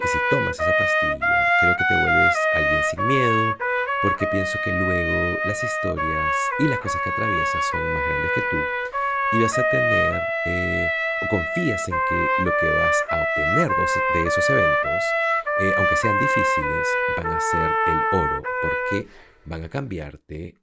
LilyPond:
\new Staff \with { instrumentName = "trumpet" } { \time 4/4 \tempo 4 = 101 b'4 dis''4 f''4 fis''8 f''8 | dis''4 cis''4 b'8 cis''8 dis''4~ | dis''2 cis''4 b'8 cis''8~ | cis''4 b'2 cis''4 |
dis''4 e''2. | c''4 d''4 e''4 c''4 | d''4 e''4 d''4 c''4 | b'4 a'2 b'4 | }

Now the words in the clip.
que si tomas esa pastilla, creo que te vuelves alguien sin miedo, porque pienso que luego las historias y las cosas que atraviesas son más grandes que tú, y vas a tener, eh, o confías en que lo que vas a obtener de esos eventos, eh, aunque sean difíciles, van a ser el oro, porque van a cambiarte